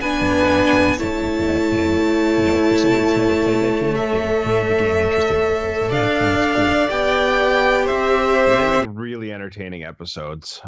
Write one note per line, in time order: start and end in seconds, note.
0.00 0.98 B3
0.00 0.98 D4
0.00 0.98 B4
0.00 0.98 G#5
0.98 5.90 A3
0.98 3.93 E4
0.98 5.89 C#5
0.98 3.94 A5
3.94 6.88 A4
3.94 5.91 E5
5.89 6.89 D4
5.89 7.84 D5
5.89 6.89 F5
6.88 7.89 B3
6.88 8.85 G4
6.88 7.87 G5
7.84 8.85 C4
7.84 8.83 C5
7.84 8.85 E5